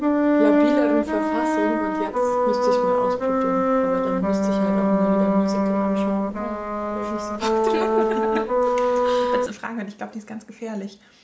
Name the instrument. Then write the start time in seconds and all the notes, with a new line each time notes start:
bassoon
0.00 D4
1.06 D#4
2.12 B3
3.19 C4
4.21 G3
6.33 G#3
7.40 A3
8.47 B3